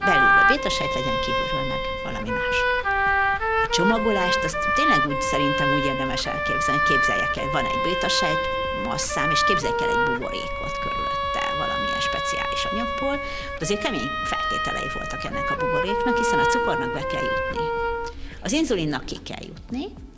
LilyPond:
\new Staff \with { instrumentName = "oboe" } { \time 4/4 \tempo 4 = 106 g'4 c''2. | b'4 g'4 a'8 ais'8 c''4 | d''4 c''2 d''4~ | d''4 c''2. |
d''4 ais'4 cis''2~ | cis''1 | dis''2. cis''8 b'8 | ais'2 c''4 ais'4 | }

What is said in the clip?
Belülről bétasejt legyen, kívülről meg valami más. A csomagolást azt tényleg úgy szerintem úgy érdemes elképzelni, képzeljek el, van egy bétasejt, masszám, és képzeljek el egy buborékot körülötte valamilyen speciális anyagból, de azért kemény feltételei voltak ennek a buboréknak, hiszen a cukornak be kell jutni. Az inzulinnak ki kell jutni,